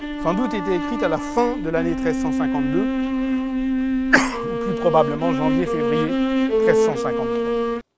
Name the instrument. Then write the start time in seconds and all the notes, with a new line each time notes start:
viola
0.00 D4
1.73 C4
4.32 A#3
5.19 C4
5.65 A#3
6.07 C4
6.49 A3
6.93 A#3